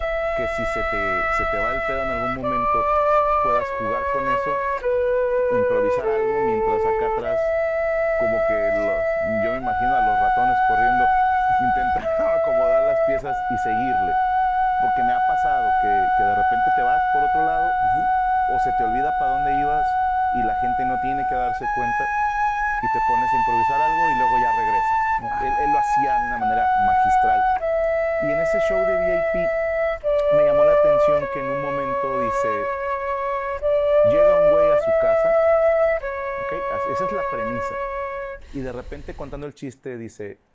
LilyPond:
\new Staff \with { instrumentName = "flute" } { \time 4/4 \tempo 4 = 50 e''2 d''4 cis''4 | b'4 a'4 e''2 | fis''2 e''4 fis''4~ | fis''1~ |
fis''2 gis''4 a''4~ | a''4 gis''4 fis''4 e''4~ | e''4 d''4 cis''2 | d''4 e''4 cis''2 | }